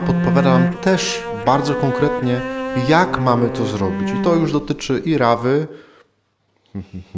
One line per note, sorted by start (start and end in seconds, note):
0.00 0.72 F3
0.72 1.47 A#3
1.49 2.23 B3
2.23 2.98 C4
3.01 3.74 C3
3.74 4.49 G3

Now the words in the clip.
podpowiada nam też bardzo konkretnie, jak mamy to zrobić. I to już dotyczy i Rawy,